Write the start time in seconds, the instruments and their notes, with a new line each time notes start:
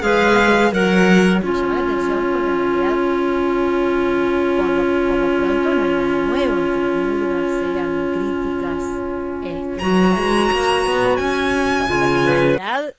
0.00 cello G#3, clarinet G#4 B4, violin F5
0.71 cello F#3, clarinet A#4 C#5, violin F#5
1.40 cello C#4, clarinet F4, violin G#5
9.79 cello F#3, clarinet F#4, violin A#5
10.16 cello G#3
10.51 cello A#3
10.85 cello B3
11.16 cello C#4, violin G#5
11.87 cello C#3, clarinet F4
12.25 clarinet B4